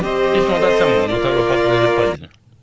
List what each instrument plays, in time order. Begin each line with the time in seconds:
0.00 cello C4, viola G4, violin C5 D#5
0.56 viola A4
1.07 cello A#3, violin F4 D5, viola A#4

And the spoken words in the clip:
nici nu m-am dat seama, am notat vreo 40 de pagini.